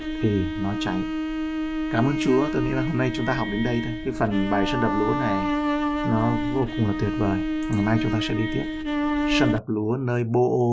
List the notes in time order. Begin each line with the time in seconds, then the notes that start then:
0.00 D#4
4.30 D4
6.68 D#4
8.85 D4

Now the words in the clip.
thì nó cháy. Cảm ơn Chúa, tôi nghĩ là hôm nay chúng ta học đến đây thôi. Cái phần bài sân đập lúa này nó vô cùng là tuyệt vời. Ngày mai chúng ta sẽ đi tiếp. Sân đập lúa nơi Bo